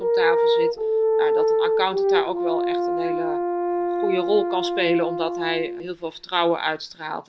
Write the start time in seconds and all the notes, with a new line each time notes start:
0.00 A#4
0.77 A4
1.91 G4
2.25 F4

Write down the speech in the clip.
om tafel zit, nou, dat een accountant daar ook wel echt een hele eh, goede rol kan spelen, omdat hij heel veel vertrouwen uitstraalt